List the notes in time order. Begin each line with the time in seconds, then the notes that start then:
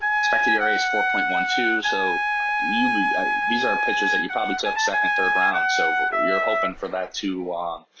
0.00 G#5
0.59 F#5
1.82 G#5
4.28 F#5
4.63 G#5
4.75 A5
4.91 G#5
5.53 F#5
6.12 E5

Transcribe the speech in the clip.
Expected ERA is 4.12. So you, uh, these are pitchers that you probably took second, third round. So you're hoping for that to, um,